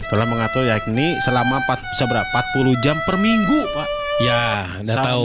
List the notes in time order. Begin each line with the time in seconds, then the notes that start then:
0.02 E5
0.93 G5
1.82 F#5
2.73 E5
3.64 D5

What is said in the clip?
Telah mengatur yakni selama 4, seberapa 40 jam per minggu, Pak. Ya, udah Satu tahu.